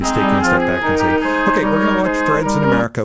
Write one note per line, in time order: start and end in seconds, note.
0.00 0.20 G#3
0.00 0.80 C4
0.00 0.41 D#4
0.00 0.80 G#4
0.20 0.41 G3
0.41 0.81 F3
0.41 0.58 F4
0.58 0.98 G#4
0.80 1.22 D#3
0.80 2.62 D#4
0.80 1.21 A#4
0.98 1.18 G4
1.20 1.60 G#3
1.20 1.60 G#4
1.20 1.61 C5
1.60 2.00 G3
1.60 2.03 A#4
1.60 2.02 C#5
2.00 2.41 G#3
2.00 2.43 G#4
2.00 2.41 C5
2.41 2.84 G3
2.41 2.82 A#4
2.41 2.84 A#4
2.62 2.83 C#4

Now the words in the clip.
of taking a step back and saying, "Okay, we're going to launch Threads in America.